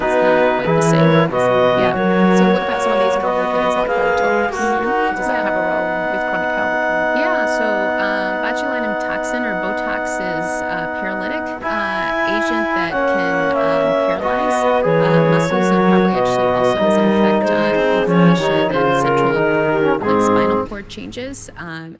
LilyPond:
<<
  \new Staff \with { instrumentName = "clarinet" } { \time 4/4 \tempo 4 = 93 b'4. cis''8 dis''4 cis''4~ | cis''4 dis''4 f''4 fis''4~ | fis''1~ | fis''1~ |
fis''2 gis''2 | fis''4 e''4 dis''4 cis''4~ | cis''4 dis''2 c''4 | cis''4 c''8 ais'4. gis'4 | }
  \new Staff \with { instrumentName = "horn" } { \time 4/4 fis'4 gis'8 ais'8 b'4 ais'4 | cis''4 b'2 ais'4 | b'1~ | b'1~ |
b'1 | cis''2 b'2 | ais'4 b'4 ais'4 gis'4~ | gis'8 g'8 gis'4. g'8 dis'4 | }
  \new Staff \with { instrumentName = "trombone" } { \time 4/4 dis'4 e'4 fis'2~ | fis'2 gis'4 fis'4 | dis'1~ | dis'1~ |
dis'2 e'2 | cis'2 fis'4 gis'4 | fis'2 dis'2 | cis'8 dis'8 f'4 dis'8. cis'16 c'4 | }
  \new Staff \with { instrumentName = "cello" } { \time 4/4 b4 e4 b,4 fis4 | ais4 b4 ais8 gis8 ais8 dis'8 | b1~ | b1~ |
b2 e'2 | ais2 b4 e4 | fis4 b,4 g4 gis8 c'8 | f8 dis8 cis4 dis4 gis,4 | }
>>